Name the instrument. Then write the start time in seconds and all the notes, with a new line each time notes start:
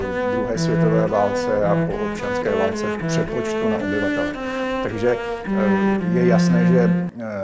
cello
0.00 B3
0.55 E3
1.08 B3
1.63 E3
1.91 G#3
2.18 B3
2.45 A3
2.72 G#3
3.00 E3
3.27 A3
3.79 D4
4.34 C4
4.90 A#3
5.46 G3
6.00 F3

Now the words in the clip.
druhé světové válce a po občanské válce v přepočtu na obyvatele. Takže je jasné, že